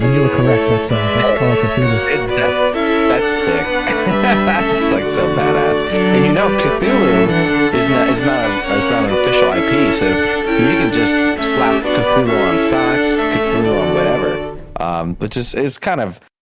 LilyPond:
<<
  \new Staff \with { instrumentName = "violin" } { \time 4/4 \tempo 4 = 132 cis''2 e''2 | fis''4 d''4 e''4 fis''4~ | fis''4 e''2 d''4~ | d''2. e''4 |
fis''4 e''4 fis''2 | d''4 e''4 fis''4 g''4 | fis''4 e''4 d''4 e''4 | fis''4 e''4 d''2 | }
  \new Staff \with { instrumentName = "violin" } { \time 4/4 gis'4 a'4 d''4 cis''4~ | cis''4 b'4 a'2 | b'2 a'8 e'8 fis'4~ | fis'4 a'4 b'4 a'4~ |
a'2~ a'8 b'8 cis''4 | b'4 a'2.~ | a'4. g'8 fis'8 b'8 a'4~ | a'1 | }
  \new Staff \with { instrumentName = "viola" } { \time 4/4 e'2 b'4 a'4 | fis'2 e'4 d'4~ | d'2 cis'4 a4~ | a4 d'4 g'4 cis'4 |
d'4 cis'4 d'4 cis'4 | fis'4 e'4 d'4 e'4 | d'4 cis'4 d'8 g'8 fis'8 e'8~ | e'8 d'4 cis'8 fis'2 | }
  \new Staff \with { instrumentName = "cello" } { \time 4/4 cis'8 b8 a4 gis4 a4 | ais4 b4 cis'4 d'8 cis'8 | b8 a8 g4 a4 d4~ | d4 fis4 g8 a8 g8 fis8 |
e8 d8 a4 d'4 ais4 | b4 cis'4 d'4 cis'4 | d'4 a4 b4 cis'4 | d'4 a4 d2 | }
>>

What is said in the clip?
And you were correct. That's uh that's Call of Cthulhu It's that's that's sick. it's like so badass. And you know, Cthulhu is not is not a is not an official IP, so you can just slap Cthulhu on socks, Cthulhu on whatever. Um, which is it's kind of